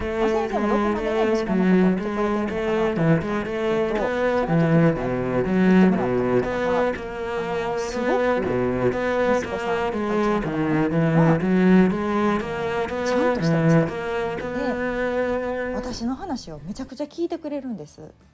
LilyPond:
\new Staff \with { instrumentName = "cello" } { \time 4/4 \tempo 4 = 121 a4 gis4 a4 fis4 | gis4 a4 e8 gis8 a4 | b4 e4 b,4 fis4 | b,4 b4 ais2 |
b4 b,4 b4 ais4 | gis4 dis4 e4 fis4 | gis4 ais4 b4 e4 | ais4 b2. | }